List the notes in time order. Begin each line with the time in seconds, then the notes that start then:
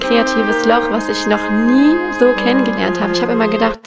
0.00 C4 D#4 G4 C5
0.47 A#3
0.92 G#3 G#4
2.34 G3
2.79 F3 F4
3.27 G#4 C5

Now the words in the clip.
kreatives Loch, was ich noch nie so kennengelernt habe. Ich habe immer gedacht,